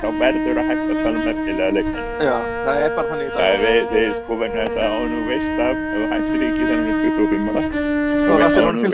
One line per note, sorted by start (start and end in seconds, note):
0.00 1.94 D#4
1.94 4.80 A#3
4.80 7.71 D#4
7.72 8.69 D4